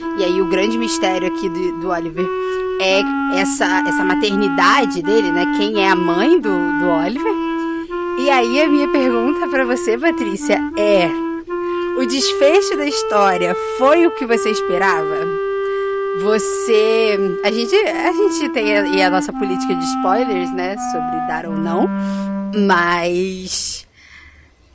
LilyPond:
\new Staff \with { instrumentName = "clarinet" } { \time 4/4 \tempo 4 = 84 e'2. fis'4 | cis'4 d'4 cis'4 d'4 | e'4 d'4 e'4 f'4~ | f'2 e'8 d'8 e'4 |
f'4 g'4 a'2 | g'1~ | g'4 e'4 d'4 c'4~ | c'4 b4 g2 | }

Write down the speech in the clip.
e aí o grande mistério aqui do, do Oliver é essa, essa maternidade dele, né, quem é a mãe do, do Oliver. E aí a minha pergunta para você, Patrícia, é: o desfecho da história foi o que você esperava? Você. A gente, a gente tem a, a nossa política de spoilers, né? Sobre dar ou não. Mas.